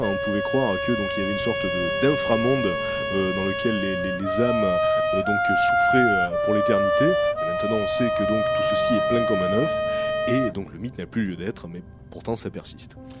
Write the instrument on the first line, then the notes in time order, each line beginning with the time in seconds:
clarinet
0.00 C#5
4.22 D#5
5.23 F5
6.29 D5
7.34 D#5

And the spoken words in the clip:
hein. On pouvait croire que donc il y avait une sorte de d'inframonde euh, dans lequel les, les, les âmes euh, donc souffraient pour l'éternité. Mais maintenant on sait que donc tout ceci est plein comme un œuf et donc le mythe n'a plus lieu d'être, mais pourtant ça persiste.